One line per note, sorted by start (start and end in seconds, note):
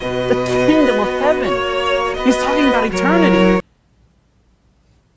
0.00 0.73 B2
0.00 3.24 F#4
0.00 1.42 B4
0.00 1.45 D#5
0.73 1.45 B3
1.42 2.17 A#3
1.42 2.15 C#5
1.42 2.14 C#5
2.14 2.90 B3
2.14 2.90 B4
2.14 2.86 D#5
2.91 3.60 F#3
2.91 3.60 A#4
2.91 3.60 C#5
3.24 3.60 E4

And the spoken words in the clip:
the kingdom of heaven. He's talking about eternity.